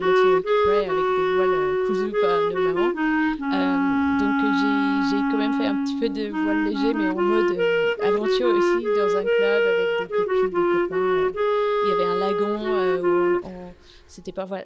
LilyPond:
\new Staff \with { instrumentName = "clarinet" } { \time 4/4 \tempo 4 = 143 fis'4 gis'4 fis'2~ | fis'4 gis'4 fis'8 f'8 dis'4 | cis'1~ | cis'2. dis'4 |
cis'8 dis'8 f'4 ais'4 gis'8 fis'8 | f'4 gis'4 ais'2 | gis'8 fis'8 f'4 fis'4 gis'4~ | gis'2 fis'4 f'4 | }